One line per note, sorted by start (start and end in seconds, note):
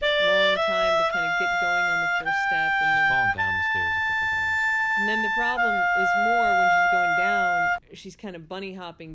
0.02 0.56 D5
0.56 1.11 E5
1.11 2.22 F5
2.24 3.35 G5
3.36 5.56 A5
5.56 7.78 F5